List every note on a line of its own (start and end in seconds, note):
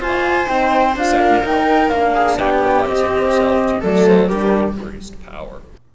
0.00 0.48 F4
0.00 0.46 F4
0.00 1.18 C5
0.00 0.48 G#5
0.46 0.95 C4
0.46 0.94 D#4
0.46 0.95 G5
0.95 1.43 D4
0.95 1.43 F4
0.95 1.45 F5
1.18 2.13 A#4
1.43 1.90 D#4
1.43 1.91 D#4
1.43 1.89 G5
1.89 2.38 A#3
1.89 2.86 D4
1.89 2.36 F5
2.14 2.37 G#4
2.38 2.86 B3
2.38 3.80 G4
2.38 2.86 G5
2.86 3.81 C4
2.86 3.82 D#5
3.80 4.30 F#3
3.80 4.29 A3
3.80 4.28 A4
3.80 4.06 D5
4.06 4.26 C5
4.26 4.78 G3
4.26 4.77 D4
4.26 4.76 G4
4.26 4.74 A#4